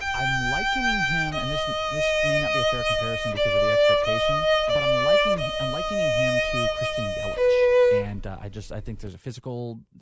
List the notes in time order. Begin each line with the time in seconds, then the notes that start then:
0.00 G5
1.31 D#5
3.36 D5
4.04 D#5
4.69 D5
5.37 D#5
7.37 B4